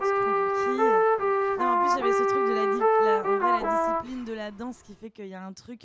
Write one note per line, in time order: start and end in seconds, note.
0.00 0.77 G4
0.77 1.18 A4
1.18 1.58 G4
1.58 1.99 F4
2.01 2.80 G4
2.80 3.20 A4
3.24 3.40 G4
3.40 3.61 F4
3.63 4.04 E4